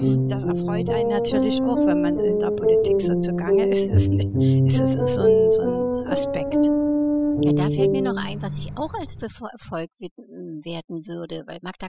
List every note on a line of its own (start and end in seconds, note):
0.00 0.43 C3
0.43 0.86 F3
0.87 1.30 A#3
1.30 1.73 C4
1.74 2.16 D4
2.16 2.59 G#3
2.62 2.84 A3
2.84 3.03 G3
3.03 3.46 F3
3.46 3.89 G3
3.91 4.34 G2
4.34 4.73 C3
4.73 4.95 C4
4.98 5.19 B3
5.21 5.62 A3
5.62 6.05 B3
6.07 6.51 C#4
6.51 7.37 D4
7.37 7.76 D3
7.76 8.20 G3